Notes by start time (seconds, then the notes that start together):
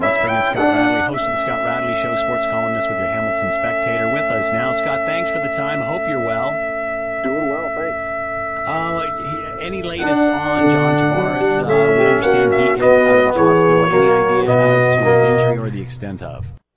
0.00 C#4 E4 A4 E5
0.27 G5
0.56 D4 F#5
1.11 A3 C#4 E5
9.98 D4 F#5
10.57 D3
11.14 F#3
11.39 G3
11.66 A3 C#4 E5
11.96 G4
12.21 A#3 F#4 F#5
12.51 E5
12.77 B3 D#5
13.35 E3 G#4 C#5
13.89 F#3 A#3 F#4
14.45 B2 B3 D#5
15.02 A#3